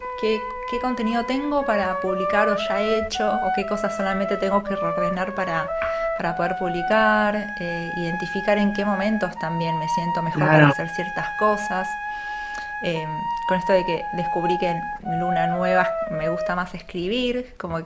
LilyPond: \new Staff \with { instrumentName = "flute" } { \time 4/4 \tempo 4 = 116 b'2. cis''4 | d''4 e''4 fis''4 e''4~ | e''4 d''4 cis''4 e''4 | fis''2 gis''2~ |
gis''2 ais''2 | gis''1~ | gis''4 ais''2 gis''4~ | gis''4 fis''4 e''4 dis''4 | }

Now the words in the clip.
qué, contenido tengo para publicar o ya he hecho o qué cosas solamente tengo que reordenar para, para poder publicar, eh, identificar en qué momentos también me siento mejor para hacer ciertas cosas. Em, con esto de que descubrí que en Luna Nueva me gusta más escribir, como